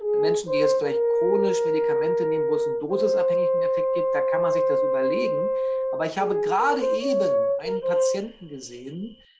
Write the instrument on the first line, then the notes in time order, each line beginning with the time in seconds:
horn
0.00 G#4
0.46 C5
0.82 A#4
2.89 C5
6.17 G#4
6.59 A#4
6.79 C5
7.00 C#5
7.63 A#4
7.81 C5